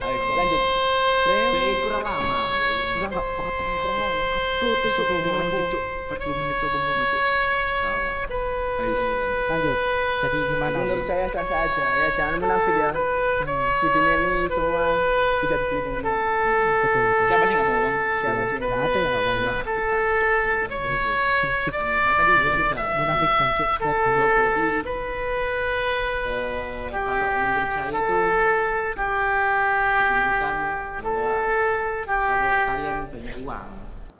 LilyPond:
\new Staff \with { instrumentName = "oboe" } { \time 4/4 \tempo 4 = 58 c''2 cis''4 c''4~ | c''2 cis''2 | b'2. cis''4 | a'8 b'8 cis''4 b'4. a'8~ |
a'2 b'4 a'4 | cis''4 d''4 e''4 a'4 | b'2 g'4 a'4 | g'2 a'4 g'4 | }